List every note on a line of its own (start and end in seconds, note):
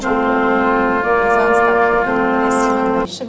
0.00 1.03 A3
0.00 1.02 C4
0.00 3.05 F4
0.00 1.03 C5
1.03 2.05 A#3
1.03 2.04 D5
2.05 3.05 A3
2.05 3.05 C4
2.05 3.05 C5